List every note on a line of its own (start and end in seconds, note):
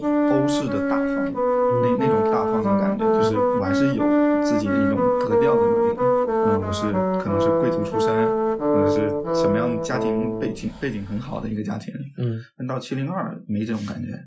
0.00 0.65 D4
0.65 1.31 C#4
1.34 1.97 B3
1.97 2.62 A3
2.62 2.95 G3
2.99 3.31 A3
3.32 3.61 B3
3.61 3.94 C#4
3.97 4.63 D4
4.63 4.95 C#4
4.95 5.27 B3
5.29 5.95 A#3
5.96 6.25 B3
6.25 6.58 A3
6.60 6.91 G#3
6.91 7.24 F#3
7.25 7.91 E3
7.91 8.57 A3
8.58 9.23 D3
9.23 9.88 E3
9.88 10.54 A2